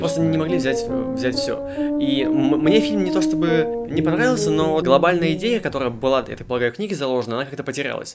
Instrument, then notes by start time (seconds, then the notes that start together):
tuba
0.00 C#4
0.47 C4
0.66 A#3
0.88 C4
1.33 C#4
1.75 D4
2.18 D#4
2.64 D4
3.05 D#4
3.46 A#3
3.93 D#3
4.35 G#3
4.59 F#3
4.80 F3
5.21 F#3